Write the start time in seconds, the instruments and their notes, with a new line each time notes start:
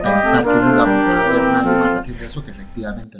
0.00 bassoon G3, clarinet A#3, oboe G4, flute D#5
0.22 bassoon A3, clarinet C4
0.42 bassoon A#3, clarinet D4, oboe F4, flute D5
0.60 bassoon A3, flute C5
0.83 bassoon G3, oboe G4, flute A#4
1.05 bassoon F3
1.23 bassoon E3, clarinet C4
1.63 bassoon F3, oboe F4, flute A4